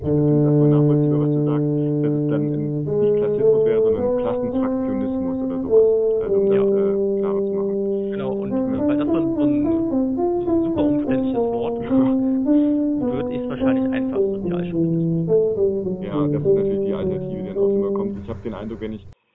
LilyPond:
\new Staff \with { instrumentName = "tuba" } { \time 4/4 \tempo 4 = 106 d1~ | d4 gis4 a4 b4 | c'2 a4 g4~ | g2. c'8 d'8 |
e'8 d'8 e'8 c'8 f'8 e'8 d'8 c'8 | ais4 c'4 d'4 b4 | c'4 g8 f8 e4 a8 g8 | fis8 d8 g4 fis4 g4 | }